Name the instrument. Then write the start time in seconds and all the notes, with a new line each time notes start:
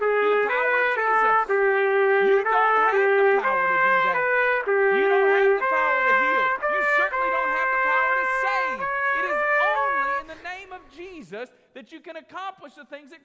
trumpet
0.00 G#4
0.48 B4
0.96 A4
1.49 G4
2.44 A4
2.92 G4
3.43 C5
4.13 B4
4.67 G4
5.60 C5
6.61 D5
7.12 C5
8.79 C#5
9.27 D5
9.74 C#5